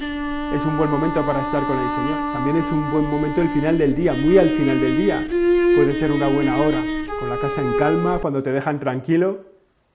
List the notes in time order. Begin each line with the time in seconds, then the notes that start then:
0.00 D4
4.10 D#4
5.30 F4
5.89 D#4
7.08 G#4